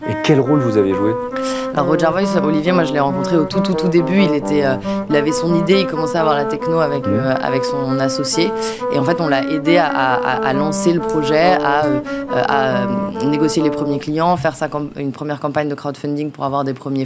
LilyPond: \new Staff \with { instrumentName = "bassoon" } { \time 4/4 \tempo 4 = 137 dis'4 c'4 b4 c'4 | f4 g4 c4 fis4 | g8 dis8 c8 d8 g,4 g8 a8 | b8 g8 c'8 b8 a4 b4 |
c'4 b4 c'4 a4 | b4 cis'4 d'8 cis'8 b8 a8 | g4 a4 d4 d'8 cis'8 | b8 a8 g4 a4 d4 | }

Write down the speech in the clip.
Et quel rôle vous avez joué? Alors Roger Voice, Olivier, moi je l'ai rencontré au tout tout tout début. Il était, il avait son idée, il commençait à avoir la techno avec mmh. avec son associé, et en fait on l'a aidé à, à, lancer le projet, à, à négocier les premiers clients, faire sa une première campagne de crowdfunding pour avoir des premiers